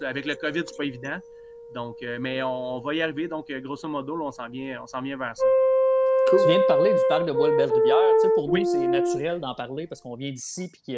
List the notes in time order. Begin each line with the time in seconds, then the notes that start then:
0.00 A#4
5.38 C5
7.33 A#4
7.69 A4
8.47 F4